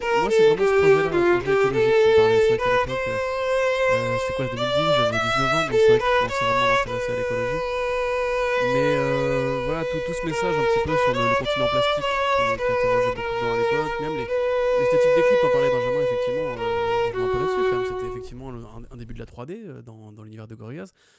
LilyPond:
\new Staff \with { instrumentName = "violin" } { \time 4/4 \tempo 4 = 105 ais'8 a'8 g'4 f'8 g'8 a'4~ | a'8 b'8 c''2. | d''4 e''4 a'8 b'8 cis''4 | b'1~ |
b'2 ais'4 b'8 cis''8 | d''4 cis''4 b'4 ais'4~ | ais'4 b'2.~ | b'4 ais'4 fis'2 | }